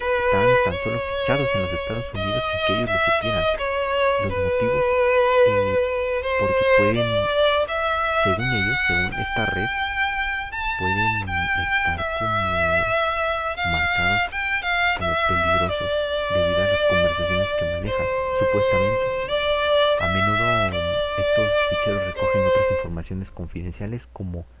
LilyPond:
\new Staff \with { instrumentName = "violin" } { \time 4/4 \tempo 4 = 84 b'4 cis''2 dis''4 | e''8 dis''8 cis''4 b'2~ | b'8. c''4 d''4 e''4 fis''16~ | fis''8. g''2 a''4 g''16~ |
g''8. e''2~ e''16 f''4 | g''8 f''8 e''4 d''2~ | d''4 c''2 d''4 | e''4 d''2 c''4 | }